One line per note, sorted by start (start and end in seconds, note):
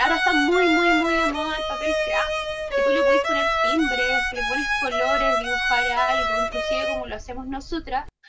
0.00 0.51 F#5
0.51 1.04 F5
1.04 1.31 E5
1.34 2.70 D#5
2.71 3.24 C#5
3.24 3.78 E5
3.78 4.33 F#5
4.35 4.90 G#5
4.90 5.43 E5
5.43 5.96 F#5
5.96 6.50 E5
6.52 7.06 D#5